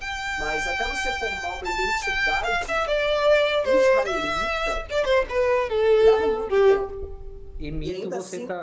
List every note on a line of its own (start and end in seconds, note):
0.00 1.62 G5
1.64 2.02 A5
2.02 2.42 G5
2.43 2.64 F5
2.68 2.87 E5
2.87 3.64 D5
3.64 4.05 C5
4.05 4.86 E5
4.90 5.05 D5
5.05 5.25 C5
5.29 5.69 B4
5.69 6.49 A4
6.49 6.89 G4